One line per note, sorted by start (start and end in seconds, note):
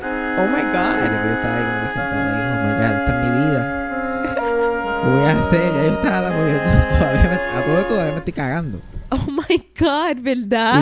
0.00 1.94 C4
0.00 1.95 D#4
0.00 4.36 G#4
0.00 1.94 F#5
1.95 3.88 C#4
1.95 6.29 C#4
1.95 5.32 F5
3.88 4.36 C4
4.36 4.83 A#3
4.36 6.28 A#4
4.83 5.31 G#3
5.32 6.30 F#3
5.32 7.25 D#5
6.28 7.24 G#3
6.28 7.26 C4
6.28 8.22 G#4
7.24 8.20 C#3
7.24 8.24 F4
7.24 8.22 C#5